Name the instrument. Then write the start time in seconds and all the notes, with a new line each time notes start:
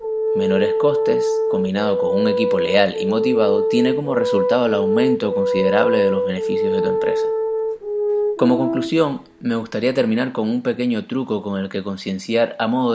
horn
0.00 A4
1.74 B4
2.92 A4
4.04 B4
4.63 A4
5.20 B4
6.34 A4
7.81 G#4
8.37 E4